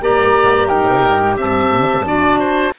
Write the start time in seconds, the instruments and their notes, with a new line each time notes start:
0.00 bassoon A#3, clarinet G4, oboe D5, flute A#5
0.67 bassoon D#4, oboe A#4, flute G5
1.36 bassoon C4, oboe E5, flute A5
2.05 bassoon D4, clarinet F#4, oboe D5
2.39 oboe C5